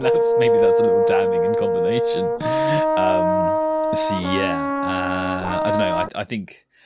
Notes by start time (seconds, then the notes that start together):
0.00 A#3
2.40 D#4
4.22 C#4
5.47 D#4